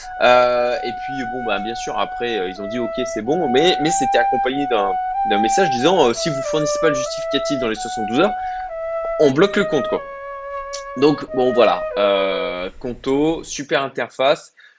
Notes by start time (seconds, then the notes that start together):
0.00 F#5
2.56 E5
3.22 F#5
3.84 G5
4.50 F#5
5.13 G5
5.77 F#5
6.14 E5
6.43 D5
7.05 E5
7.73 F#5
8.69 E5
9.36 D#5
9.96 C#5
11.27 D#5
11.91 B4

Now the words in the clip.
Euh, et puis, bon, bah, bien sûr, après, ils ont dit, OK, c'est bon, mais, mais c'était accompagné d'un, message disant, si vous fournissez pas le justificatif dans les 72 heures, on bloque le compte, quoi. Donc, bon, voilà. Conto, super interface.